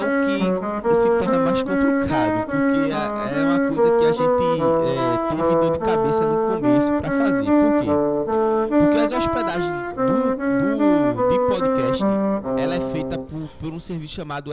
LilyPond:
\new Staff \with { instrumentName = "bassoon" } { \time 4/4 \tempo 4 = 145 cis'4 fis8 gis8 ais4 c'4 | cis'4 dis'4 cis'4 gis4 | cis'4 ais4 b4 e4 | e'4 e4 a2 |
d'4 cis'4 d'4 d4 | a4 d'4 e'4 f'4 | c'4 cis'4 d'4 b4 | c'4 g4 c2 | }